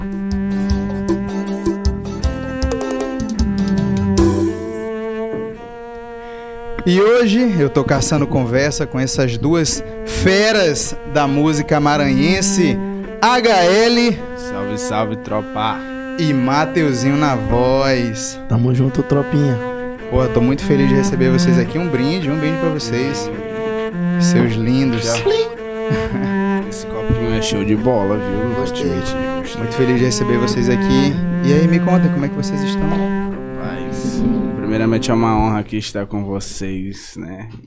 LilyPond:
\new Staff \with { instrumentName = "cello" } { \time 4/4 \tempo 4 = 54 g2 c'4 g4 | a4 ais2.~ | ais8. a4 ais4 g4 a16~ | a8. b4 c'2~ c'16~ |
c'4 b4 a8 g8 f8 ais8 | c'8 ais8 a8 f8 ais4 a8 g8 | a4 b4 c'8 ais8 gis8 g8 | f4 g4 c2 | }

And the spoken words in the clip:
E hoje eu tô caçando conversa com essas duas feras da música maranhense, HL. Salve, salve, tropa. E Mateuzinho na voz. Tamo junto, tropinha. Pô, tô muito feliz de receber vocês aqui. Um brinde, um brinde para vocês. Um brinde. Seus lindos. Esse copinho é show de bola, viu? Não gostei. vou te mentir. Gostei. Muito feliz de receber vocês aqui. E aí, me contem como é que vocês estão. Rapaz, primeiramente é uma honra aqui estar com vocês, né?